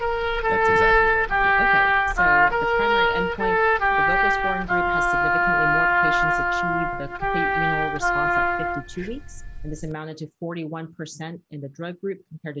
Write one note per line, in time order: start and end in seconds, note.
0.00 0.42 A#4
0.43 1.27 A4
1.29 2.14 G4
2.16 2.50 F4
2.50 3.35 A#4
3.39 3.80 A4
3.80 4.64 G4
4.68 7.19 F4
7.19 7.99 G4
7.99 8.84 F4